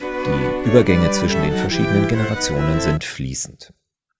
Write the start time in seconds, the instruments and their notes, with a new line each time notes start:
0.00 cello B3, viola D4, violin F#4 B4
0.64 cello A3, violin C#5
0.85 cello G3, violin B4 D5
1.27 viola C#4, violin A4 E5
1.48 cello F#3, viola D#4, violin F#5
1.68 cello E3, viola E4, violin G4 G5
2.12 cello A3, violin C5 F#5
2.33 cello B3, viola D#4, violin B4
2.54 cello C4, viola E4, violin E5
2.74 violin A4